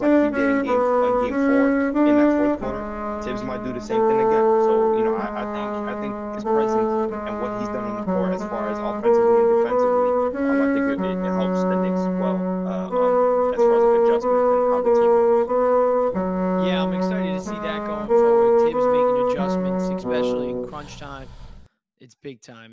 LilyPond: \new Staff \with { instrumentName = "bassoon" } { \time 4/4 \tempo 4 = 93 d'8 cis'8 b4 cis'4 d'4 | gis2 a2 | gis2 a4 gis4~ | gis8 fis8 gis4 ais4 b4 |
cis'4 fis2. | b4 ais4 b4 ais4 | b4 fis2 gis4 | ais4 b4 fis4 b,4 | }